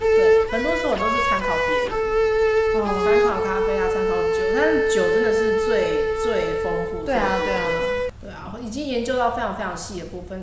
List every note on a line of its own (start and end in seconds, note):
0.00 0.48 A4
0.48 0.96 B4
0.98 1.40 C#5
1.40 1.87 B4
1.90 2.85 A4
2.85 3.33 G#4
3.34 7.15 A4
7.15 8.10 B4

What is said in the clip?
对，很多时候我都是参考别人，哦，参考咖啡啊，参考酒，但是酒真的是最最丰富、最多的。对啊，对啊，对啊，已经研究到非常非常细的部分。